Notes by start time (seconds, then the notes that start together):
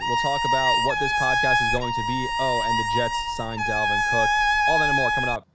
0.00 A#5
0.90 G#5
1.81 A#5
3.58 G#5